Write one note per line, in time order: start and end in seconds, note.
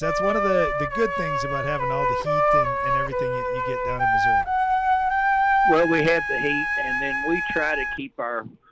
0.01 0.89 D5
0.89 1.78 C#5
1.79 2.23 B4
2.25 2.63 D5
2.63 3.08 C#5
3.11 3.98 B4
3.98 4.43 G5
4.44 5.10 F#5
5.10 5.75 G5
5.75 7.97 G#5